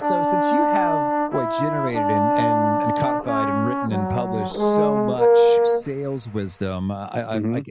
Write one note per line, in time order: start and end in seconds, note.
0.00 1.30 D4
1.30 1.93 E4
1.93 3.23 D4
3.24 3.89 C#4
3.89 4.54 F#3
4.55 5.16 G#3
5.16 5.82 A#3